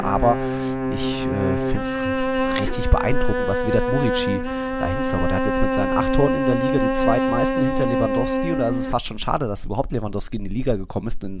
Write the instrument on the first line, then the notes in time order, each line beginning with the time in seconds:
cello
0.00 C3
1.75 C4
2.69 B3
4.44 C4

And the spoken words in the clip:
Aber ich äh, finde es richtig beeindruckend, was Vedat Murici da hinzaubert. Er hat jetzt mit seinen acht Toren in der Liga die zweitmeisten hinter Lewandowski und da ist es fast schon schade, dass überhaupt Lewandowski in die Liga gekommen ist, denn